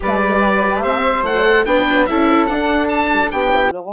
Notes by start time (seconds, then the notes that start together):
0.00 G3 G4 B4 D5
0.82 C4 C5 E5
1.22 A3 A4 F#5
1.65 B3 D4 B4 G5
2.06 C#4 E4 A4 E5
2.46 D4 F#5
2.88 A5
3.31 B3 G4 G5